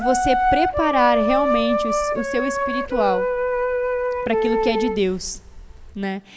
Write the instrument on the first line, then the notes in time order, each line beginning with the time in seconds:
flute
0.00 F#5
0.72 D5
2.15 C#5
2.89 B4
4.29 A4